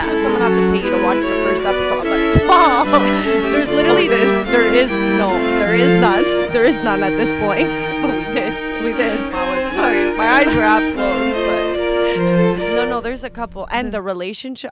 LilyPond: <<
  \new Staff \with { instrumentName = "violin" } { \time 4/4 \tempo 4 = 148 a'2 b'4 cis''4 | d''4 e''4 fis''4 e''4~ | e''4 d''4 e''4 f''4 | g''4 f''2 d''4 |
g''1~ | g''2. gis''4~ | gis''4 g''2 f''4 | dis''4 d''4 c''4 d''4 | }
  \new Staff \with { instrumentName = "violin" } { \time 4/4 e'4 fis'4 e'2 | b'4 a'2 b'4 | a'8 g'8 f'4 g'4 f'4 | e'4 f'4 a'4 ais'4~ |
ais'1~ | ais'2. c''4 | ais'2. c''4~ | c''4 ais'4. a'8 ais'4 | }
  \new Staff \with { instrumentName = "viola" } { \time 4/4 cis'2 b4 fis'4~ | fis'4 e'4 d'8 cis'8 d'4 | cis'4 a4 ais4 c'4 | ais4 c'4 f'2 |
dis'1~ | dis'1 | f'4 dis'2 c'4 | f'1 | }
  \new Staff \with { instrumentName = "cello" } { \time 4/4 a8 gis8 fis4 gis4 a4 | b4 cis'4 d'4 g4 | a4 d4 g4 a4 | g4 a4 f4 ais4 |
dis1~ | dis4 dis'4 cis'4 c'4 | d'4 dis'2 a4~ | a4 ais4 f4 ais4 | }
>>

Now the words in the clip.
much would someone have to pay you to watch the first episode?" I'm like, "Wow, there's literally there is no, there is none, there is none at this point." But we did, We did. I was Sorry, my eyes were half closed, but no, no, there's a couple, and the relationship.